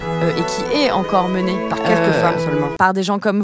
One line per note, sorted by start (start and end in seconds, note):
0.00 0.34 E3
0.00 1.03 B3
0.00 0.35 G#4
0.00 0.69 E5
0.34 0.69 F#3
0.34 0.69 A4
0.69 1.38 G#3
0.69 1.72 B4
0.69 1.39 D#5
1.08 2.76 E4
1.38 2.07 A3
1.38 2.09 C#5
1.72 2.42 A4
2.07 2.76 E3
2.07 2.76 B4
2.44 2.76 G#4